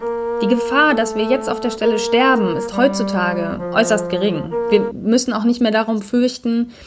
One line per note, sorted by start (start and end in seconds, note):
0.00 0.87 A#3
0.87 1.76 A3
1.80 2.70 A#3
2.71 3.57 G3
3.57 4.47 F3
4.49 4.91 A#3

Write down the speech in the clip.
Die Gefahr, dass wir jetzt auf der Stelle sterben, ist heutzutage äußerst gering. Wir müssen auch nicht mehr darum fürchten,